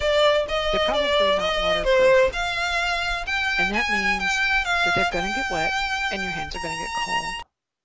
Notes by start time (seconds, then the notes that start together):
0.00 D5
0.48 D#5
0.93 D5
1.39 D#5
1.84 C5
2.32 F5
3.26 G5
3.73 G#5
4.19 G5
4.64 F5
5.11 G5
6.53 A#5